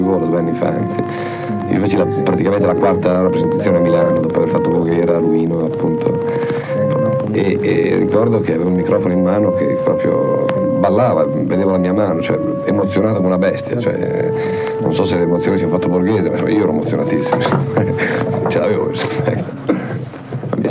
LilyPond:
\new Staff \with { instrumentName = "horn" } { \time 4/4 \tempo 4 = 99 f'2. g'4 | gis'4 ais'4 c''4 ais'4 | gis'4 ais'2 c''4 | gis'2 ais'4 c''4~ |
c''2. cis''4~ | cis''2~ cis''8. b'16 a'4~ | a'1 | b'4 a'2. | }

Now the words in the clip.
vola, due anni fa, anzi. Io feci la, praticamente la quarta rappresentazione a Milano, dopo aver fatto Voghera, Luino, appunto. E, e, ricordo che avevo un microfono in mano che proprio ballava, vedevo la mia mano, cioè emozionato come una bestia, cioè, non so se le emozioni si hanno fatto borghese, ma io ero emozionatissimo, ce l'avevo. Abbia